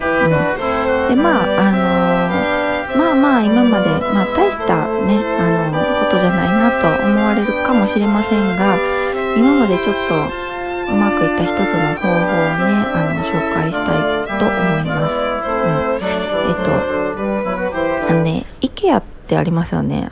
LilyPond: <<
  \new Staff \with { instrumentName = "violin" } { \time 4/4 \tempo 4 = 105 b'4 c''4 d''4 e''4 | f''4 e''4 d''4 e''4 | c''2 d''4 e''4~ | e''8 f''8 g''8 f''16 g''16 f''2 |
e''8 f''8 g''4 a''2 | f''4 g''8 f''8 e''2 | d''4 e''4 d''4 c''4 | d''4 c''4 b'4 c''8 b'8 | }
  \new Staff \with { instrumentName = "oboe" } { \time 4/4 g'8 fis'8 e'8 fis'8 g'2~ | g'2~ g'8 f'8 e'4~ | e'4 a'4 g'2~ | g'2 c''4 d''4 |
c''2. d''4 | a'4 g'2 a'4 | f'4 g'4 f'16 e'4.~ e'16 | d'2~ d'8 e'16 fis'16 g'4 | }
  \new Staff \with { instrumentName = "horn" } { \time 4/4 e'8 d'8 c'4 b4 c'4 | d'4 c'4 b2 | a4 e'4 d'4 c'4~ | c'4 d'4 a'4 g'4~ |
g'2 f'2~ | f'4 d'4 c'8 d'8 e'4 | a4 ais4 b4 c'4 | a8 g8 a8 fis8 g8 b8 e'4 | }
  \new Staff \with { instrumentName = "bassoon" } { \time 4/4 e4 a4 g4 c'4 | b4 c'4 g4 gis4 | a2 b4 c'4~ | c'4 b4 a4 b4 |
c'4 e'4 f'4 d'4~ | d'4 b4 c'4 cis4 | d4 g4 gis4 a4 | fis8 e8 fis8 d8 g8 fis8 e8 d8 | }
>>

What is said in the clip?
うん、でまああのまあまあ今まで、まあ、大したねあのことじゃないなと思われるかもしれませんが今までちょっとうまくいった一つの方法をねあの紹介したいと思います。うん、えっと あのね IKEA ってありますよね。